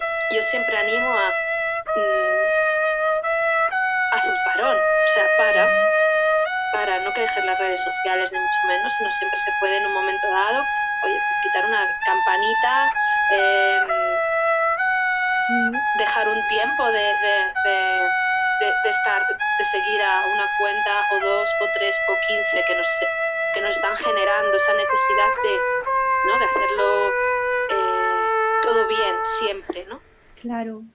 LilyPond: \new Staff \with { instrumentName = "trumpet" } { \time 4/4 \tempo 4 = 65 e''2 dis''4. e''8 | fis''4 dis''2 fis''4~ | fis''4 gis''2.~ | gis''4 a''4 gis''8 fis''8 e''4 |
fis''4 gis''2 fis''4~ | fis''4 gis''2 e''4~ | e''2 d''4 c''8 b'8 | c''4 b'4 a'2 | }